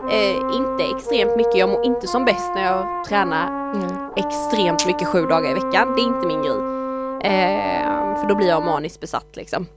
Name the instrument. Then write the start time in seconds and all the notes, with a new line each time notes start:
trombone
0.00 C4
1.03 A#3
2.05 F4
3.08 C#4
4.15 D4
5.17 C4
7.25 D4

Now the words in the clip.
Eh, inte extremt mycket. Jag mår inte som bäst när jag tränar Nej. extremt mycket sju dagar i veckan. Det är inte min grej. Ehm, för då blir jag maniskt besatt liksom.